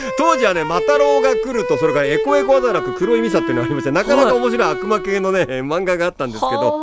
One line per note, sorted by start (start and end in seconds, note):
0.00 0.50 C5
0.53 0.72 A#4
0.72 1.47 A4
1.51 2.01 B4
2.02 2.27 A4
2.27 2.51 G4
2.51 3.00 F#4
3.00 4.00 E4
4.02 5.52 F#4